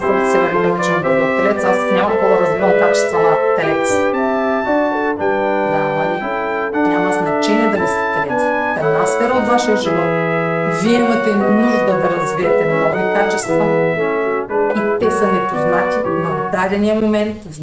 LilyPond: <<
  \new Staff \with { instrumentName = "trumpet" } { \time 4/4 \tempo 4 = 116 c''4. d''8 e''4 d''4 | e''2. g''4 | a''2 g''2~ | g''4 fis''4 e''4 a''4 |
gis''4 fis''2 e''4~ | e''4 fis''4 dis''4 cis''4 | e''4 fis''4 e''2 | b'4 cis''4 d''4 cis''4 | }
  \new Staff \with { instrumentName = "horn" } { \time 4/4 g'4 a'8 b'8 c''4 b'4 | c''4 d''4 c''4 b'4 | e''4 d''8 a'8 b'2 | a'1 |
b'4 cis''4 b'2~ | b'4 cis''4 b'4. ais'8 | b'4 a'4 gis'4 e'8 fis'8 | gis'4 ais'4 b'4. ais'8 | }
  \new Staff \with { instrumentName = "trombone" } { \time 4/4 e'4 f'4 g'2 | a'4 b'4 a'4 g'4~ | g'4 fis'4 d'2 | e'4 d'2 e'4 |
d'4 e'4 dis'4 gis'4~ | gis'4 fis'2. | b8 cis'8 dis'4 b4 cis'4 | d'8 e'8 fis'2 g'8 fis'8 | }
  \new Staff \with { instrumentName = "tuba" } { \time 4/4 c'4 f4 c'4 b4 | a4 gis4 a4 e'8 d'8 | c'4 d'4 g2 | cis'4 d'2 cis'4 |
b4 a4 b4 e4~ | e4 ais4 b4 fis4 | gis4 fis4 e4 a4 | gis4 fis4 b4 e8 fis8 | }
>>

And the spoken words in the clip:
съм с северен кърмичен възел в телец, аз няма какво да развивам качества на телец. Да, ама не. Няма значение дали сте телец. В една сфера от вашия живот вие имате нужда да развиете нови качества и те са непознати в дадения момент, в